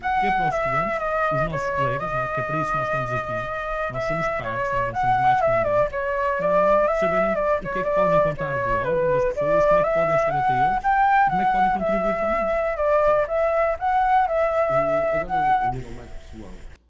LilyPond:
\new Staff \with { instrumentName = "flute" } { \time 4/4 \tempo 4 = 122 fis''4 e''4 dis''4 cis''4 | dis''1 | e''4 cis''4 fis''4 e''8 d''8 | cis''4 d''4 e''4 d''8 cis''8 |
d''4 cis''4 b'4 d''4 | e''4 fis''4 g''4 fis''4 | e''2 d''4 e''4 | fis''4 e''2 fis''4 | }